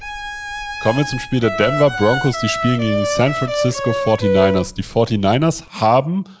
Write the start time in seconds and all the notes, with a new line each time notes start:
0.00 G#5
1.42 E5
1.86 F#5
2.33 E5
2.78 D5
3.26 E5
3.47 D5
3.73 C#5
4.20 B4